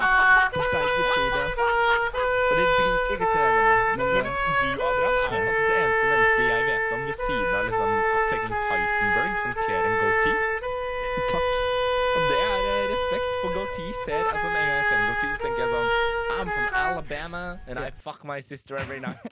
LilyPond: \new Staff \with { instrumentName = "oboe" } { \time 4/4 \tempo 4 = 113 fis'4 b'2 ais'4 | b'2 a'4. b'8 | cis''4 b'4 a'2~ | a'4. b'4 a'4. |
gis'2 a'2 | b'1~ | b'2~ b'8 a'8 gis'4~ | gis'4 ais'2 gis'8 fis'8 | }